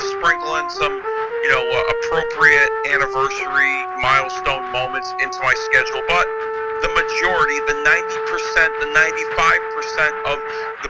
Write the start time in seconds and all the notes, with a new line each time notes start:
0.00 G4
0.24 F4
0.75 G4
1.03 A4
1.29 A#4
2.36 A4
2.89 G4
3.39 F#4
5.50 A4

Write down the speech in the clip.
sprinkle in some, you know, uh, appropriate anniversary milestone moments into my schedule. But the majority, the 90%, the 95% of the